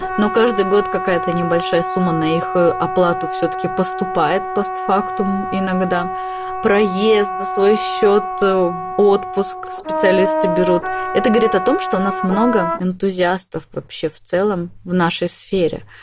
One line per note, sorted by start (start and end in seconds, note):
0.00 9.84 F#4
9.84 10.82 D#4
10.82 12.30 F#4
12.32 12.80 E4